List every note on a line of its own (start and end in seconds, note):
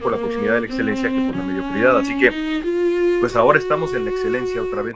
0.00 0.65 A#3
0.69 1.33 C4
1.33 2.29 C#4
2.29 2.62 D#4
2.63 3.28 F4
3.30 4.91 F#4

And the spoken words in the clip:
por la proximidad de la excelencia que por la mediocridad. Así que, pues ahora estamos en la excelencia otra vez,